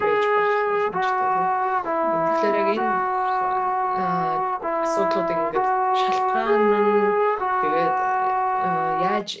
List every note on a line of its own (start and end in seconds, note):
0.00 0.91 G#4
0.92 1.84 F#4
1.84 2.76 E4
2.76 4.61 F#4
4.62 5.54 E4
5.54 6.45 F#4
6.45 7.38 G#4
7.39 9.21 F#4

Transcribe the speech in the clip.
байж болох боломжтой тийм. Тэгэхээр яг энэ асуудлуудыг ингээд шалтгаан нь Тэгээд э, яаж